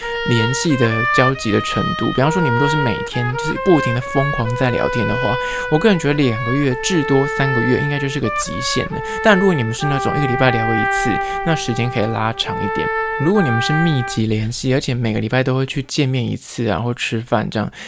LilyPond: \new Staff \with { instrumentName = "oboe" } { \time 4/4 \tempo 4 = 135 ais'4. c''8 d''4 dis''4~ | dis''4 ais'2 gis'8 ais'8 | c''4 cis''4 b'2~ | b'2 cis''4 a'4~ |
a'2~ a'8 d''8 cis''4 | a'2 g'2~ | g'1 | a'2 g'2 | }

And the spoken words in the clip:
联系的交集的程度。比方说你们都是每天就是不停的疯狂在聊天的话，我个人觉得两个月至多三个月应该就是个极限的。但如果你们是那种一个礼拜聊过一次，那时间可以拉长一点。如果你们是密集联系，而且每个礼拜都会去见面一次啊，或吃饭这样，